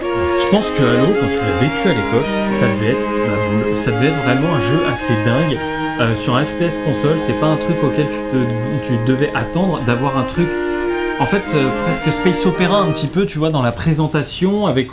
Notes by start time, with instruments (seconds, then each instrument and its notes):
0.00 cello A#3, viola F4, violin A#4 C#5
0.57 cello C4, viola D#4, violin G#4 D#5
1.14 cello C#4, viola C#4, violin F5
1.38 cello C4
1.66 cello A#3, violin A#4
1.96 cello G#3
2.20 cello G3, viola D#4, violin D#5
2.50 violin C#5
2.75 cello G#3, violin G#4 C5
3.32 cello G#2
3.87 cello C#4, viola C#4, violin F5
4.42 viola F4, violin C#5 G#5
4.96 viola D#4, cello D#4, violin C5
5.53 cello D#3, violin A#4 G5
6.08 cello G#3, violin C5 G#5
9.80 cello C4
10.34 cello D4, viola F4, violin A#4
10.88 cello D#4, violin G5
11.15 viola D#4
11.42 cello G#3, violin C5 F5
11.73 viola D4
11.85 viola C4
11.99 cello A#3, viola D4, violin A#4
12.51 cello D#3, viola G4, violin D#5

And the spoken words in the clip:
je pense que Halo, quand tu l'as vécu à l'époque, ça devait être ma boule. Ça devait être vraiment un jeu assez dingue. Euh, sur un FPS console, c'est pas un truc auquel tu, te, tu devais attendre d'avoir un truc. En fait, euh, presque space opéra un petit peu, tu vois, dans la présentation, avec